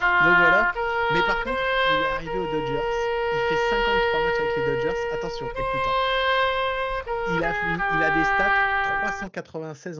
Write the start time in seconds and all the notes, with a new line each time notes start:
0.00 F4
0.75 A#4
1.45 C5
2.25 A#4
5.54 C5
7.06 A#4
7.41 G#4
7.78 G4